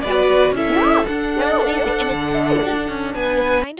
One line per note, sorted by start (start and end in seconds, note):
0.00 0.50 B3
0.00 0.55 F#4
0.00 0.55 B4
0.00 0.52 D5
0.50 1.02 C#4
0.50 1.07 E4
0.50 3.14 A4
0.50 1.05 E5
1.05 3.64 D4
1.05 2.10 D4
1.05 3.12 F#5
2.10 2.62 D3
2.62 2.88 D4
2.88 3.14 C#4
3.14 3.64 B3
3.14 3.64 B4
3.14 3.64 G#5